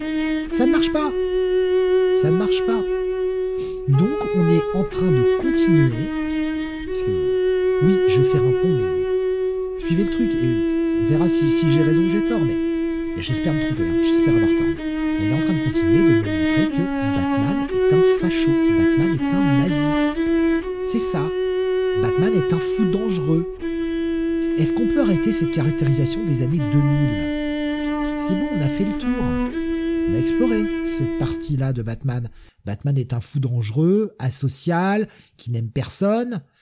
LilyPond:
\new Staff \with { instrumentName = "viola" } { \time 4/4 \tempo 4 = 61 dis'8 e'8 fis'2. | gis'4 fis'8 e'8 dis'4 fis'4~ | fis'2 e'2~ | e'4. dis'8 e'4 dis'4 |
e'8 dis'8 cis'4 fis'8 e'4 cis'8 | d'8 e'8 fis'2. | e'2. d'4~ | d'4. b8 e'2 | }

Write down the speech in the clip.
Ça ne marche pas. Ça ne marche pas. Donc on est en train de continuer parce que oui je vais faire un pont mais suivez le truc et on verra si, si j'ai raison ou j'ai tort mais J'espère me tromper, hein. j'espère avoir tort, mais on est en train de continuer de nous montrer que Batman est un facho, Batman est un nazi. C'est ça. Batman est un fou dangereux. Est-ce qu'on peut arrêter cette caractérisation des années 2000 C'est bon, on a fait le tour. On a exploré cette partie-là de Batman. Batman est un fou dangereux, asocial, qui n'aime personne,